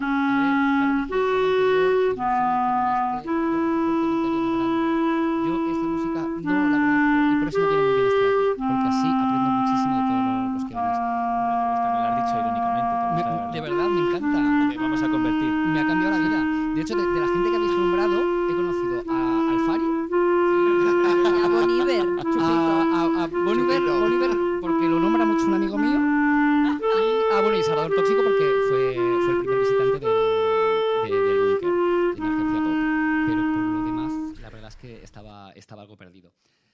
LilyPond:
\new Staff \with { instrumentName = "clarinet" } { \time 4/4 \tempo 4 = 56 cis'4 fis'4 b4 e'4~ | e'2 d'4 g'4 | c'2 ais2~ | ais8. f'8 d'8 dis'2 f'16~ |
f'4.~ f'16 e'4 f'4~ f'16~ | f'8. e'4 f'4~ f'16 e'4 | d'4 a'4 g'4 f'8 g'8 | a'4 g'8 f'8 dis'2 | }